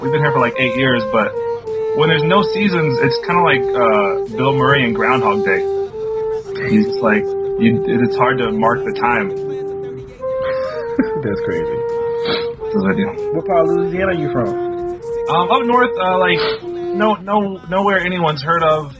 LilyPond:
\new Staff \with { instrumentName = "horn" } { \time 4/4 \tempo 4 = 112 ais'4 c''4. ais'8 a'4~ | a'4 ais'4 g'2 | a'4 g'2 a'4 | g'1~ |
g'2. c''4 | ais'8 a'8 ais'2~ ais'8 a'8 | ais'8 gis'8 g'4 f'2 | ais'2 a'4 f'4 | }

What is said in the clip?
We've been here for like eight years, but when there's no seasons, it's kind of like uh, Bill Murray and Groundhog Day. He's just like you. It's hard to mark the time. That's crazy. That's what I do. What part of Louisiana are you from? Um, up north, uh, like no, no, nowhere anyone's heard of.